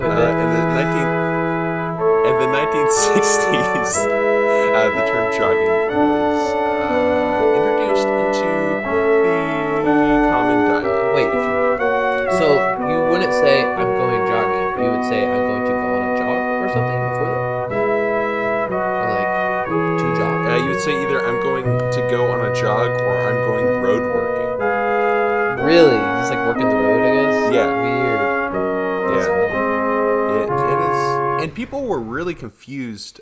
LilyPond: <<
  \new Staff \with { instrumentName = "trumpet" } { \time 4/4 \tempo 4 = 61 b'2 cis''4 d''4 | e''2 fis''2 | e''2 fis''4 e''4 | fis''8 e''8 d''4 cis''4 dis''4~ |
dis''2 e''4 dis''4 | cis''2 dis''2~ | dis''4 f''4 fis''4 dis''4 | f''4 dis''2 cis''4 | }
  \new Staff \with { instrumentName = "horn" } { \time 4/4 gis'2 a'2 | b'4 a'2 b'4~ | b'4 a'4. gis'8 ais'8 b'8 | cis''4 b'4 ais'4 b'4~ |
b'1~ | b'4 ais'4 b'2~ | b'2 ais'4 gis'4~ | gis'4 ais'4 gis'2 | }
  \new Staff \with { instrumentName = "trombone" } { \time 4/4 e'2. fis'4 | e'2 d'2~ | d'4 cis'4 d'4 g'4 | fis'1~ |
fis'2 e'4 fis'4 | gis'4 fis'2.~ | fis'4 gis'4 cis'4 dis'4 | cis'4. c'16 ais16 c'4 f'4 | }
  \new Staff \with { instrumentName = "tuba" } { \time 4/4 e2 a4 gis8 fis8 | gis4 cis'8 a8 d'8 cis'8 b8 a8 | g4 a4 d'4 cis'8 b8 | ais8 fis8 b4 fis4 b4~ |
b4 b,4 gis4 fis4 | e4 fis4 b,2 | b8 ais8 gis4 ais4 c'4 | cis'4 fis4 gis4 cis4 | }
>>